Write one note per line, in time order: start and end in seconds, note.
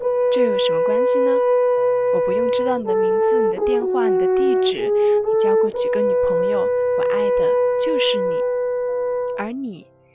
0.00 2.85 B4
2.85 3.56 A4
3.58 3.81 G#4
3.81 4.76 F#4
4.76 5.23 G#4
5.23 5.71 A4
5.74 9.53 B4